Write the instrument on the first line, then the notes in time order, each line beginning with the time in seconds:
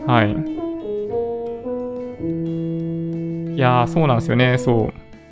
tuba
0.00 D#4
0.57 E4
0.82 G#3
1.09 A#3
1.63 B3
2.19 E3
4.38 B3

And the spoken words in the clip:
はい。いやー、そうなんですよね。そう。